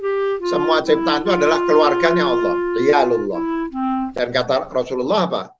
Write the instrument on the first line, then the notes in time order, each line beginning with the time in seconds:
clarinet
0.00 G4
0.39 F4
0.82 E4
1.22 F4
3.30 E4
3.69 C4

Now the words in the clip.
Semua ciptaan itu adalah keluarganya Allah, iyalullah. Dan kata Rasulullah apa?